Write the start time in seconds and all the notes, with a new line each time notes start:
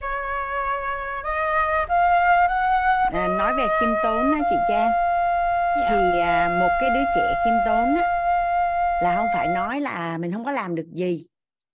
0.01 C#5
1.23 D#5
1.88 F5
2.47 F#5
3.12 D#5
4.38 F5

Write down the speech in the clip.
À, nói về khiêm tốn á chị Trang. Dạ. Thì à, một cái đứa trẻ khiêm tốn á là không phải nói là mình không có làm được gì